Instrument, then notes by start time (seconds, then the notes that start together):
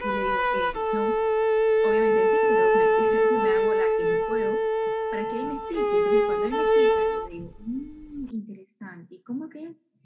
violin
0.00 B4
0.73 A4
5.74 G#4
6.50 A4